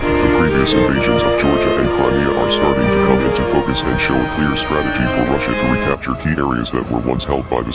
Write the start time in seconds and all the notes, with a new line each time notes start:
0.00 A#3 D4 F4 A#4
0.43 D#3 D#4 G4
0.68 A4 C5
0.90 A#3 F4 A#4 D5
1.37 A3 C5 D#5
1.81 A#3 A#4 D5
2.32 G#3
2.75 G3 G4
3.19 A#3 G#4
3.44 F4
3.64 D#3 D#4 G5
4.57 D#4
4.82 D4
5.03 C4 C5
5.28 A#3
5.50 G#3 G#5